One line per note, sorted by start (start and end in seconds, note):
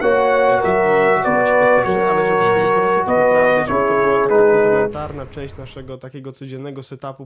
0.00 0.62 A#3
0.00 3.68 F#4
0.00 0.60 C#5
0.00 0.61 F#5
0.60 1.25 F#3
0.60 1.21 A#4
0.60 1.24 E5
1.23 1.85 B3
1.23 1.84 B4
1.23 1.84 D5
1.84 3.06 F#3
1.84 3.06 A#4
1.84 3.06 C#5
3.06 3.67 B3
3.06 3.67 B4
3.06 3.66 D#5
3.66 4.29 C#4
3.66 4.29 E4
3.66 4.92 G#4
3.66 4.28 C#5
4.29 4.90 G#3
4.29 4.90 D#4
4.29 4.90 B4